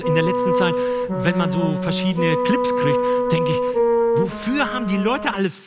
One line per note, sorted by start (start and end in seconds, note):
0.00 1.07 B3
1.07 2.14 F#3
2.14 3.73 B3
3.73 4.27 A#3
4.27 5.34 G#3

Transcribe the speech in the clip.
in der letzten Zeit, wenn man so verschiedene Clips kriegt, denke ich, wofür haben die Leute alles